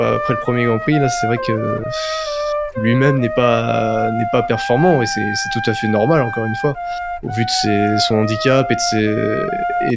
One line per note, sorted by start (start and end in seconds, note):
0.00 0.44 D5
0.44 0.89 D#5
0.90 1.36 F5
1.36 1.57 C5
1.57 1.79 D5
1.80 2.25 D#5
2.25 2.70 D5
2.73 3.18 C5
3.18 3.60 D#5
3.60 4.49 F5
4.49 6.74 G5
6.74 7.19 F5
7.26 7.66 F#5
7.66 8.11 F5
8.11 8.55 D#5
8.55 9.01 F5
9.03 9.47 D#5
9.47 9.90 F5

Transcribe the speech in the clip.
après le premier Grand Prix. Là, c'est vrai que lui-même n'est pas n'est pas performant et c'est c'est tout à fait normal encore une fois au vu de ses, son handicap et de ses et